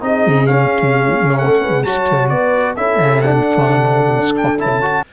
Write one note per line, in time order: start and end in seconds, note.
0.00 0.47 C4
0.00 0.46 D#4
0.00 1.37 G#4
0.00 0.46 D#5
0.46 1.84 C#4
0.46 1.41 C#4
0.46 1.37 F5
1.37 1.65 A3
1.37 1.60 A4
1.37 1.83 F#5
1.60 1.84 G#3
1.60 1.83 B4
1.83 2.30 F#3
1.83 2.76 F#4
1.83 2.31 C#5
1.83 2.28 A5
2.29 2.76 B3
2.29 2.77 B4
2.29 2.75 D5
2.76 3.22 C#4
2.76 3.23 E4
2.76 5.03 A4
2.76 3.21 E5
3.21 4.58 D4
3.21 3.65 D4
3.21 4.35 F#5
3.65 4.11 D3
4.15 4.60 D4
4.36 4.59 G5
4.58 5.03 C#4
4.58 4.81 E4
4.58 5.03 A5
4.81 5.03 F#4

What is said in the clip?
into northeastern and far northern Scotland.